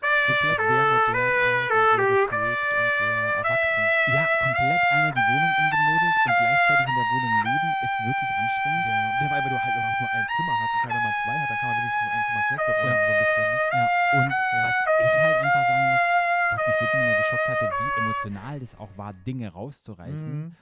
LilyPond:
\new Staff \with { instrumentName = "trumpet" } { \time 4/4 \tempo 4 = 105 d''4 a'4 b'4 a'8 g'8 | d''2 e''2 | f''4 g''4 a''4 f''4 | ais''4 g''2.~ |
g''2 ais''4 gis''4~ | gis''2 dis''2 | f''4 fis''4 dis''4 f''4~ | f''4 dis''2 cis''4 | }